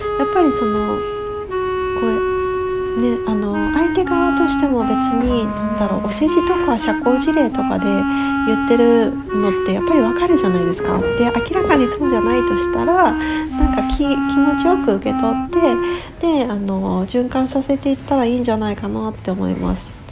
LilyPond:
\new Staff \with { instrumentName = "clarinet" } { \time 4/4 \tempo 4 = 120 gis'2. fis'4~ | fis'2. dis'4 | cis'4. c'4 gis4.~ | gis8 f'4 dis'8 cis'8 dis'8 c'8 cis'8~ |
cis'2~ cis'8 fis'4 f'8~ | f'8 fis'4 gis'8 ais'4 gis'4 | f'2 dis'4 c'4 | cis'2 c'4 f'4 | }